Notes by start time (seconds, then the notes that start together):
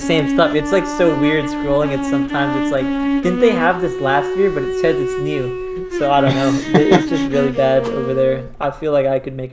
0.00 C#4
0.43 D4
1.81 C#4
2.29 D4
2.78 C#4
3.23 B3
3.70 F#4
5.91 F4
5.99 D#4
6.14 C#4
6.62 D#4
7.08 C#4
7.32 B3
7.54 A#3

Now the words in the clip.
same stuff. It's like so weird scrolling it. Sometimes it's like, didn't they have this last year? But it says it's new. So I don't know. It's just really bad over there. I feel like I could make